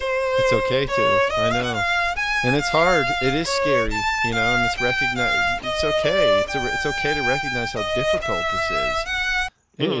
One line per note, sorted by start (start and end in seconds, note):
0.00 0.87 C5
0.88 1.29 C#5
1.29 1.51 D#5
1.51 1.62 F5
1.63 1.73 F#5
1.73 2.16 F5
2.16 2.57 G#5
2.57 3.44 F5
3.45 3.88 C#5
3.90 4.32 A5
4.32 4.75 F5
4.77 5.15 G5
5.15 5.58 F5
5.63 6.03 D#5
6.03 6.46 D5
6.47 7.76 G5
7.76 8.19 D#5
8.21 9.05 E5
9.05 9.48 F#5